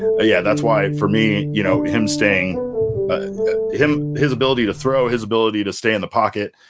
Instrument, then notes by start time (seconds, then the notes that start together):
tuba
0.00 A3
0.42 D3
1.64 D4
2.28 C#4
2.53 B3
2.73 A3
2.94 G3
3.36 A3
3.82 D3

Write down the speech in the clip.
uh, yeah, that's why for me, you know, him staying uh, him his ability to throw, his ability to stay in the pocket.